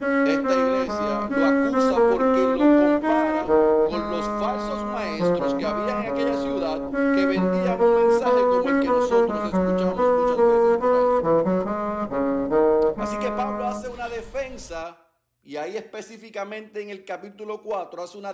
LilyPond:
\new Staff \with { instrumentName = "bassoon" } { \time 4/4 \tempo 4 = 139 cis'4 c'4 gis4 cis'4 | c'8 ais8 c'4 d'4 dis'4 | dis4 gis2. | f8 cis8 gis4 cis2 |
cis'4 fis4 ais4 b4 | cis'8 b8 ais8 gis8 fis4 b4 | ais4 b4 e8 fis8 gis4 | cis4 dis4 gis2 | }